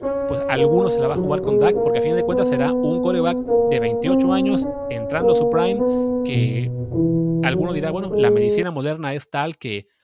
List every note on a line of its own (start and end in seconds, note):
0.02 0.57 C#4
0.57 1.14 A#3
1.15 1.44 F#3
1.44 1.73 G#3
1.75 2.30 A#3
2.30 3.45 B3
3.47 4.05 A#3
4.05 4.61 C4
4.61 5.19 C#4
5.20 5.77 A#3
5.77 6.33 B3
6.33 6.91 B2
6.93 7.51 E3
7.52 8.09 F#3
8.10 8.63 G#3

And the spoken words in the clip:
pues alguno se la va a jugar con Dak, porque a fin de cuentas será un coreback de 28 años entrando a su prime, que alguno dirá, bueno, la medicina moderna es tal que